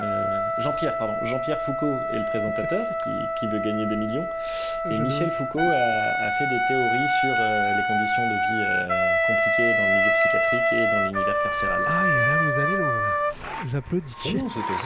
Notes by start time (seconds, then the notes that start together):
0.00 E5
5.57 F#5
8.88 E5
11.14 D5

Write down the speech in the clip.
euh, Jean-Pierre, pardon. Jean-Pierre Foucault est le présentateur qui, qui veut gagner des millions. Et Je Michel. Foucault a, a fait des théories sur euh, les conditions de vie euh, compliquées dans le milieu psychiatrique et dans l'univers carcéral. Ah oui, là vous allez loin là. J'applaudis. Oh non.